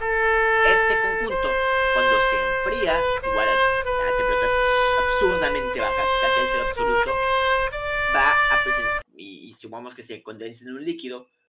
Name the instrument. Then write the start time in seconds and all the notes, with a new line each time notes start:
oboe
0.00 A4
1.29 C5
2.87 B4
3.22 C5
3.85 B4
5.77 C5
6.76 A#4
7.06 C5
7.72 D5